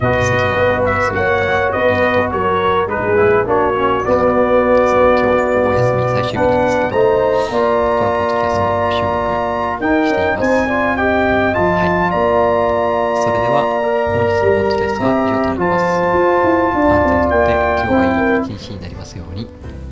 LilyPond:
<<
  \new Staff \with { instrumentName = "trumpet" } { \time 4/4 \tempo 4 = 104 dis''4. e''8 fis''4 dis''4 | cis''4 b'4 cis''4 d''4~ | d''2. fis''4 | ais''1~ |
ais''4 g''4 gis''4 g''4 | a''4 ais''2.~ | ais''2. a''4~ | a''2 g''2 | }
  \new Staff \with { instrumentName = "horn" } { \time 4/4 b'2 cis''4 b'4 | ais'4 gis'4 fis'2~ | fis'2. b'4 | c''4 d''2.~ |
d''4 ais'4 c''8 d''8 dis''4~ | dis''4 d''2.~ | d''2 e''4 c''4~ | c''4 d''2 c''8 ais'8 | }
  \new Staff \with { instrumentName = "trombone" } { \time 4/4 fis'1~ | fis'4 dis'8 e'8 d'8 cis'8 b4~ | b2. d'4 | dis'4 f'2.~ |
f'4 dis'4. f'8 g'4 | f'1 | ais'2 g'4 f'4~ | f'2. e'4 | }
  \new Staff \with { instrumentName = "tuba" } { \time 4/4 b,4 b4 ais4 b4 | fis4 gis4 ais4 b4~ | b2 b,4 b4 | a4 ais2.~ |
ais4 dis'8 cis'8 c'2 | f4 ais2.~ | ais4 g4 c'4 f4 | f'8 e'8 d'8 c'8 ais4 c'4 | }
>>